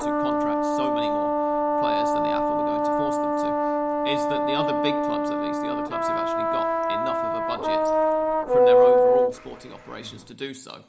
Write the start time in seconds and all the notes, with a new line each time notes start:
0.00 D4
5.90 E4
7.62 D#4
8.46 B3